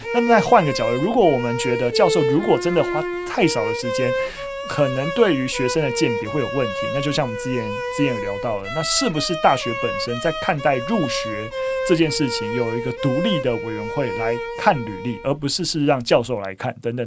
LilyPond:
\new Staff \with { instrumentName = "violin" } { \time 4/4 \tempo 4 = 125 ais'4 c''4. ais'4. | a'4 f'2 ais'4 | c''4 cis''2~ cis''8 b'8 | ais'4 cis''2 b'4~ |
b'2 e''4 dis''4 | cis''4 dis''4 cis''2 | c''4 ais'2 c''4 | ais'1 | }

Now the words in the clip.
那再换个角度，如果我们觉得教授如果真的花太少的时间，可能对于学生的鉴别会有问题，那就像我们之前之前有聊到了，那是不是大学本身在看待入学这件事情有一个独立的委员会来看履历，而不是是让教授来看等等？